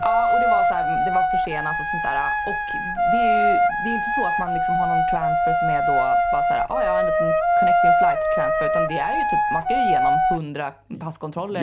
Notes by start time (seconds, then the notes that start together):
0.00 F5
0.72 F#5
1.49 G#5
2.96 F5
3.69 G#5
4.44 F#5
5.19 F5
6.70 D#5
7.40 F5
8.13 D#5
8.88 G#5
9.63 F#5